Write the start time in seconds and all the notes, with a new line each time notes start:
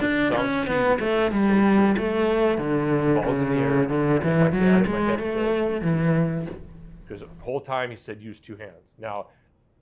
0.00 D4
0.36 C#4
0.66 B3
0.99 A3
1.31 G3
1.97 A3
2.57 D3
3.24 C#3
3.89 D3
4.23 E3
4.52 F#3
4.86 G#3
5.18 A3
5.81 E3